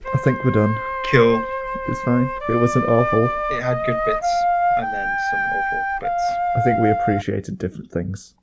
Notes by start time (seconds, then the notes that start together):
0.03 C5
2.40 D5
3.61 D#5
4.21 F5
4.80 G5
6.02 F5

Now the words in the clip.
I think we're done. Cool. It's fine. It wasn't awful. It had good bits and then some awful bits. I think we appreciated different things.